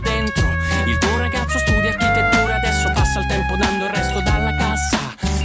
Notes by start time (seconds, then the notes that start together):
0.02 C#5
1.48 D#5
1.97 F5
2.45 F#5
2.96 G#5
3.93 F#5